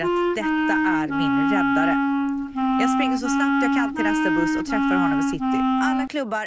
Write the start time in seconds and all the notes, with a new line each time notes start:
0.00 F4
0.38 D#4
1.06 C#4
2.53 C4
3.20 C#4
3.93 D#4
4.65 C#4
5.36 C4